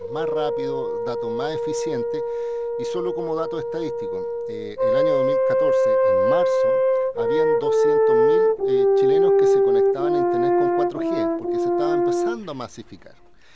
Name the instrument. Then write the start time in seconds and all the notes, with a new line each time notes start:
horn
0.00 A#4
4.77 C5
7.15 A#4
7.61 A4
8.58 G4
9.97 F4
10.94 E4
11.43 F4